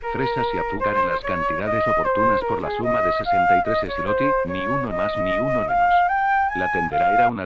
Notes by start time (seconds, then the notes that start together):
0.02 A#4
0.79 C5
1.22 C#5
1.64 D#5
2.04 C5
2.40 A#4
2.62 G#4
2.82 D#5
3.25 F5
3.64 D#5
3.87 C#5
4.06 C5
4.47 C#5
4.89 D#5
5.68 F5
6.08 G5
6.49 G#5
6.91 F5